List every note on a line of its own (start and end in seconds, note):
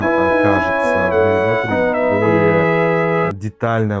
0.00 1.67 E4
0.00 0.28 E4
0.00 0.55 B4
0.00 1.11 G#5
0.30 0.56 D#4
0.55 0.83 C#4
0.55 1.67 C#5
0.83 1.10 B3
1.10 1.66 A3
1.10 1.93 F#5
1.68 2.23 B3
1.68 2.21 D#4
1.68 3.31 B4
1.93 3.31 E5
2.21 3.31 E3
2.21 3.31 G#4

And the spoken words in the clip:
а, кажется, в навигаторе более детально,